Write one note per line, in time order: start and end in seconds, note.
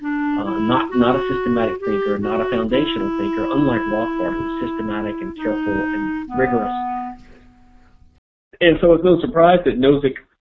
0.00 0.43 D4
0.43 0.88 E4
0.88 1.78 F#4
1.79 2.19 G4
2.19 2.64 F#4
2.69 5.36 E4
5.36 6.25 D#4
6.26 7.15 B3